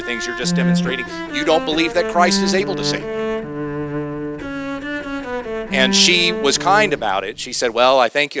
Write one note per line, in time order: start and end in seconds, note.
0.00 0.43 F4
0.43 0.86 F3
0.88 1.08 F4
1.08 1.30 E4
1.30 1.48 D4
1.48 1.69 C4
1.74 1.94 A#3
1.94 2.14 A3
2.14 2.57 G3
2.57 3.00 D3
3.00 3.43 A3
3.43 4.39 D3
4.41 4.82 C#4
4.82 5.03 D4
5.04 5.23 C#4
5.23 5.44 B3
5.44 5.65 A3
5.69 6.10 G3
6.10 6.53 A3
6.55 6.97 D3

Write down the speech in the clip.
things, you're just demonstrating you don't believe that Christ is able to save you. And she was kind about it. She said, Well, I thank you.